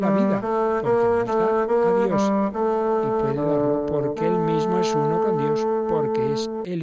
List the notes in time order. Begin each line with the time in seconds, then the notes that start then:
0.00 G3
0.41 A3
0.84 A#3
1.26 A3
1.67 A#3
2.09 G3
2.53 A3
3.34 D3
4.15 A3